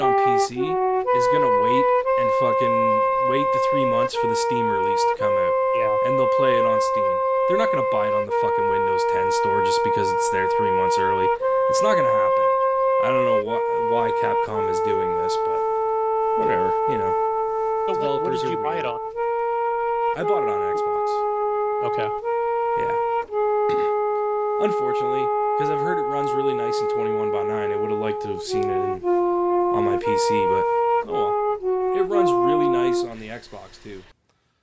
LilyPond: \new Staff \with { instrumentName = "saxophone" } { \time 4/4 \tempo 4 = 58 g'8 fis'8 b'4 c''2 | ais'4 c''2. | ais'2. c''4~ | c''4 ais'4 a'2~ |
a'2~ a'8 ais'4 gis'8~ | gis'4. ais'4 gis'4.~ | gis'2.~ gis'8 fis'8 | f'4 ais'4 gis'8 fis'8 f'4 | }